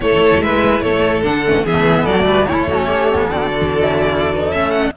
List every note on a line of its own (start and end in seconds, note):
0.00 0.42 A3
0.00 1.22 E4
0.00 0.43 A4
0.00 0.41 C#5
0.41 0.80 G#3
0.41 0.83 B4
0.41 0.81 E5
0.80 1.21 A3
0.80 1.64 A4
0.80 1.22 C#5
1.22 1.63 D3
1.22 1.43 D4
1.22 1.65 F#5
1.46 1.65 C#4
1.64 2.06 E3
1.64 2.06 B3
1.64 2.03 G#4
1.64 2.05 E5
2.03 2.24 F#3
2.03 2.23 A4
2.03 2.46 D5
2.09 2.47 F#4
2.24 2.45 G3
2.24 2.48 B4
2.46 3.28 A3
2.46 2.68 E4
2.46 4.91 A4
2.46 3.29 C#5
2.68 2.86 F#4
2.86 3.27 G4
3.28 4.51 D3
3.28 4.51 F#4
3.28 4.51 D5
4.51 4.91 A3
4.51 4.91 C#4
4.51 4.70 E5
4.70 4.91 F#5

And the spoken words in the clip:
de Deus. Oh, pararararara, é amor